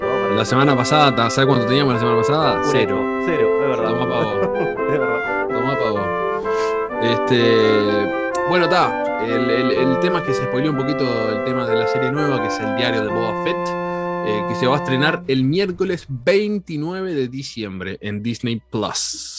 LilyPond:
<<
  \new Staff \with { instrumentName = "trumpet" } { \time 4/4 \tempo 4 = 126 d''4 e''2 d''4 | c''4 d''4 e''2 | d''4. g''8 c''8 f''4 e''8~ | e''8 d''4 c''4 d''4 e''8 |
f''8 g''4 a''4 g''8 f''8 e''8~ | e''8 d''2 e''4.~ | e''8 f''4 g''2 a''8~ | a''1 | }
  \new Staff \with { instrumentName = "horn" } { \time 4/4 b'4 c''2 b'4 | a'4 g'2 a'4~ | a'4 g'8 f'8 e'8 a'8 g'4 | c''8 a'2 g'4.~ |
g'8 c''2 d''4 c''8~ | c''4. b'4 c''4.~ | c''4. b'4 c''4.~ | c''1 | }
  \new Staff \with { instrumentName = "trombone" } { \time 4/4 g'1 | e'4 d'4 c'2~ | c'4 b4 c'4 d'8 e'8~ | e'8 f'4 e'4 d'4 c'8~ |
c'4 g'8 f'8 e'8 d'4 g'8~ | g'8 a'4 g'2~ g'8~ | g'8 a'4 g'8 f'8 e'4 f'8~ | f'1 | }
  \new Staff \with { instrumentName = "tuba" } { \time 4/4 g4 c'2 g4 | a4 b4 c'4 a4 | f8 fis8 g8 gis8 a4 b8 c'8 | a8 f8 g8 a4 b4 c'8 |
d'8 e'4 f'4 b4 c'8~ | c'8 f4 g4 c'4 b8~ | b8 a4 d'4 c'4 f8~ | f1 | }
>>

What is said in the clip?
No vamos para La arriba. semana pasada, ¿sabes cuánto teníamos la semana pasada? Un Cero. eco. Cero. Es verdad. Toma pa' vos. es verdad. Toma pa' vos. Este. Bueno, está. El, el- el tema es que se spoileó un poquito el tema de la serie nueva, que es el diario de Boba Fett, eh, que se va a estrenar el miércoles 29 de diciembre en Disney Plus.